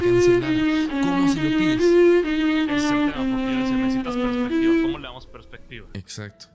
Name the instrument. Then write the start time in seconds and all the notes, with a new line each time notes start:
viola
0.00 F4
0.41 D#4
0.90 C#4
1.36 D#4
1.78 F4
2.23 D#4
2.67 D4
3.14 C4
4.04 B3
4.49 E4